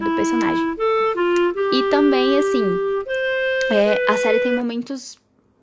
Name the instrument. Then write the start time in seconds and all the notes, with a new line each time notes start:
clarinet
0.00 E4
0.77 A4
1.15 F4
1.54 G4
3.06 C5
3.85 B4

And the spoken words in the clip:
do personagem. E também, assim, é, a série tem momentos